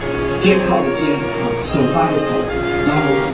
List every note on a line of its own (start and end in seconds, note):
0.00 0.43 C#4
0.00 1.64 F4
0.00 0.83 G#4
0.00 1.65 C#5
0.44 0.83 C4
0.83 1.66 A#3
0.83 1.66 A#4
1.64 2.49 C4
1.64 2.47 D#4
1.64 2.92 G#4
1.64 2.49 D#5
2.49 3.31 C#4
2.49 2.92 F4
2.49 3.31 F5
2.92 3.31 G4
2.92 3.31 A#4